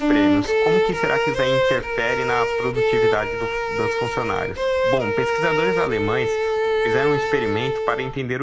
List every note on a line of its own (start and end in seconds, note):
0.00 0.45 D4
0.46 0.92 A4
0.92 1.34 A#4
1.34 1.80 C5
1.82 2.73 A#4
2.74 3.17 A4
3.17 4.53 A#4
4.56 4.99 C5
4.99 5.89 A#4
5.89 8.16 A4